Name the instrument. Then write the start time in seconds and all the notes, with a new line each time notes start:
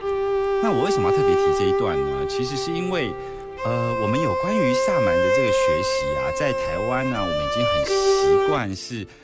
violin
0.00 G4
3.57 C5
7.14 D5
7.87 G4